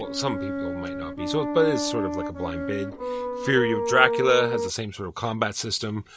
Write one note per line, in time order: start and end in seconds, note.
0.00 1.16 C#4
1.16 2.33 D4
2.33 2.91 C#4
2.97 3.53 B3
3.53 4.70 A#3